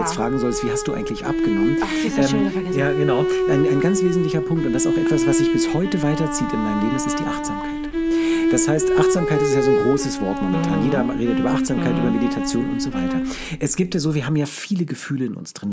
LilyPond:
\new Staff \with { instrumentName = "viola" } { \time 4/4 \tempo 4 = 144 gis'2. e'4~ | e'8 dis'8 cis'4 fis'2~ | fis'2. e'4~ | e'2 d'2~ |
d'2. e'4~ | e'4 fis'4 gis'2 | cis'2. c'4 | cis'2. c'4 | }